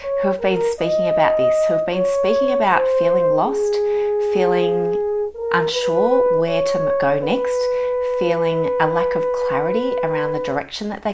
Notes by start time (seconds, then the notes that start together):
0.00 C#5
0.39 A#4
0.78 D#5
1.91 C#5
2.69 C5
3.42 G#4
5.34 A#4
5.72 B4
6.46 C#5
7.21 B4